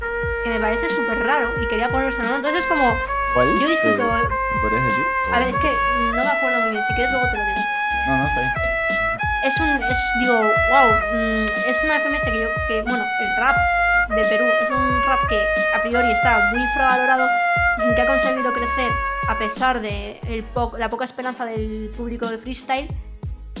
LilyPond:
\new Staff \with { instrumentName = "trumpet" } { \time 4/4 \tempo 4 = 98 ais'1 | c''4 cis''4 dis''8 cis''8 c''4~ | c''4 cis''4 e''4 fis''4 | gis''2 e''4 gis''4 |
fis''4 e''4 dis''2~ | dis''4 fis''4 f''4 dis''4 | cis''4 dis''4 f''4 gis''4 | f''4 dis''4 cis''2 | }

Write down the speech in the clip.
que me parece súper raro y quería ponérselo, ¿no? Entonces es como... ¿Cuál? Yo disfruto... ¿Me podrías decir? A ver, es que no me acuerdo muy bien, si quieres luego te lo digo. No, no, está bien. Es un... Es, digo, wow, es una FMS que yo... Que, bueno, el rap de Perú es un rap que a priori está muy infravalorado, que ha conseguido crecer a pesar de el po la poca esperanza del público de freestyle